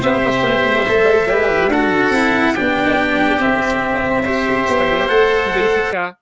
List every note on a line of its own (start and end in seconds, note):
0.00 0.45 C4
0.00 0.85 G4
0.00 1.27 C5
0.00 1.71 E5
0.45 0.87 B3
0.87 1.67 A3
0.87 1.28 A4
1.28 1.71 G4
1.28 1.71 B4
1.67 2.10 D4
1.67 2.13 F#4
1.67 2.53 A4
1.67 2.55 F#5
2.10 2.52 C4
2.10 2.56 E4
2.53 3.39 D4
2.53 4.22 G4
2.53 3.39 G5
2.60 3.38 B3
3.38 4.65 C4
3.38 4.24 C4
3.38 5.08 E5
4.23 5.09 G4
4.23 5.92 C5
4.68 5.08 B3
5.08 5.93 A3
5.08 5.93 A4
5.08 5.92 F#5